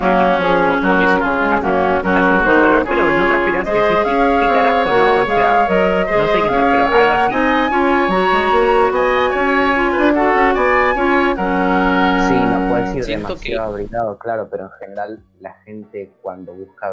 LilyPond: <<
  \new Staff \with { instrumentName = "flute" } { \time 4/4 \tempo 4 = 148 fis'4 gis'4 ais'4 gis'4 | fis'4 ais'4 c''4 cis''4~ | cis''4 dis''4 f''2 | fis''4 f''4 dis''2 |
f''4 fis''4 gis''2 | ais''2 gis''2~ | gis''4 fis''4 gis''2 | fis''1 | }
  \new Staff \with { instrumentName = "oboe" } { \time 4/4 cis'2 fis'4 f'4 | cis'4 fis'2 gis'4~ | gis'4 c''4 cis''2~ | cis''2. c''4 |
cis''2 dis''4 cis''4~ | cis''2 dis''4 cis''4~ | cis''8 b'8 a'4 d''4 cis''4 | ais'1 | }
  \new Staff \with { instrumentName = "clarinet" } { \time 4/4 ais4 cis'2~ cis'8 gis8 | ais4 cis'4 dis'4 f'4~ | f'4 gis'2. | fis'4 gis'4 ais'4 gis'4~ |
gis'4 ais'4 dis'4 f'4 | fis'1 | f'4 fis'2 f'4 | cis'1 | }
  \new Staff \with { instrumentName = "bassoon" } { \time 4/4 fis4 f4 fis4 cis4 | fis,4 fis4 dis4 cis4~ | cis4 gis4 cis'4 c'4 | ais4 gis4 fis4 gis4 |
cis'4 ais4 c'4 cis'4 | fis8 gis8 ais4 b4 cis'4~ | cis'8 d'4 cis'8 b4 cis'4 | fis1 | }
>>